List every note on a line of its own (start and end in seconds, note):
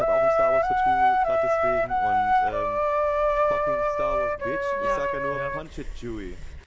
0.00 0.62 E5
0.62 1.24 F#5
1.24 1.86 E5
1.88 2.50 F#5
2.51 4.39 D5
4.39 5.64 C#5